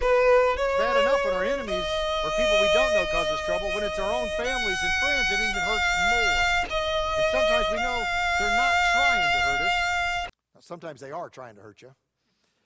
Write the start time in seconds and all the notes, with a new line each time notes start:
0.01 B4
0.57 C#5
1.67 D#5
4.44 F#5
5.53 F5
6.70 D#5
7.76 F5